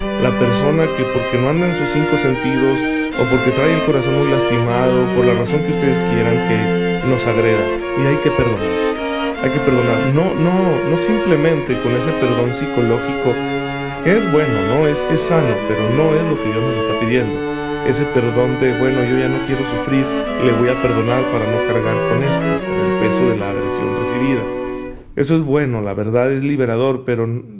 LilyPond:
<<
  \new Staff \with { instrumentName = "violin" } { \time 4/4 \tempo 4 = 77 d''4 dis''4 f''4 g''4 | f''8 dis''8 d''4 dis''4 f''4~ | f''2 cis''4 dis''4 | f''4 cis''2 dis''4 |
f''2 e''4 d''4~ | d''4 cis''4 fis''2~ | fis''2 e''4 d''4 | cis''8 d''16 e''16 cis''4 b'2 | }
  \new Staff \with { instrumentName = "violin" } { \time 4/4 b'4 c''4 ais'2 | c''4 ais'2 a'4~ | a'4 c''4 ais'4 a'8 ais'8 | c''4 ais'2 gis'4~ |
gis'2~ gis'8 a'8 b'4~ | b'4 a'2.~ | a'4 d''4. cis''4 b'8~ | b'8 ais'16 gis'16 ais'4 fis'2 | }
  \new Staff \with { instrumentName = "viola" } { \time 4/4 g'2 f'4 dis'4 | c'4 f'4 fis'4 c'4~ | c'4 f'2 dis'8 cis'8 | c'4 f'2 dis'4 |
cis'2. fis'4 | e'2 d'2~ | d'8 e'8 d'8 cis'8 b8 cis'8 d'8 fis'8 | g'8 cis'8 fis'8 e'8 d'2 | }
  \new Staff \with { instrumentName = "cello" } { \time 4/4 g4 c'4 d'4 dis'4 | a4 ais4 fis4 f4~ | f4 a4 ais4 c'8 ais8 | a4 ais2 c'4 |
cis'4 cis4 cis'4 b8 a8 | gis4 a4 d2 | d'8 cis'8 b8 a8 gis8 ais8 b4 | e4 fis4 b,2 | }
>>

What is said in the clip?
la persona que porque no anda en sus cinco sentidos o porque trae el corazón muy lastimado, por la razón que ustedes quieran, que nos agreda. Y hay que perdonar hay que perdonar. No, no, no simplemente con ese perdón psicológico, que es bueno, ¿no? Es, es sano, pero no es lo que Dios nos está pidiendo. Ese perdón de, bueno, yo ya no quiero sufrir, le voy a perdonar para no cargar con esto, con el peso de la agresión recibida. Eso es bueno, la verdad es liberador, pero